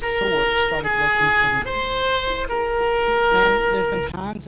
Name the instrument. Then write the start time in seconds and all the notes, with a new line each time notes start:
oboe
0.01 A#4
0.83 G#4
1.65 C5
2.48 A#4